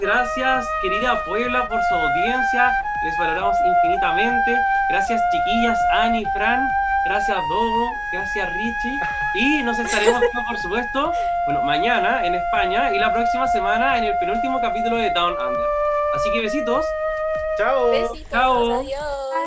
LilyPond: \new Staff \with { instrumentName = "flute" } { \time 4/4 \tempo 4 = 106 dis''2. f''4 | g''4 gis''4 f''4 g''4~ | g''4 f''2 g''4~ | g''4 ais''4 gis''2~ |
gis''2.~ gis''8 f''8~ | f''1~ | f''2. d''4~ | d''4 dis''2. | }